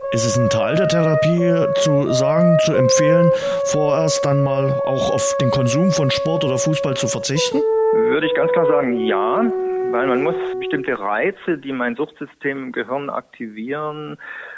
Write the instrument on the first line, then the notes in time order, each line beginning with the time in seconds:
horn
0.00 C#5
0.68 D#5
1.36 C#5
2.06 D#5
2.72 C5
3.39 C#5
7.34 B4
7.51 A4
8.19 B4
8.85 F#4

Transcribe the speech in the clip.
Ist es ein Teil der Therapie zu sagen, zu empfehlen, vorerst dann mal auch auf den Konsum von Sport oder Fußball zu verzichten? Würde ich ganz klar sagen, ja, weil man muss bestimmte Reize, die mein Suchtsystem im Gehirn aktivieren,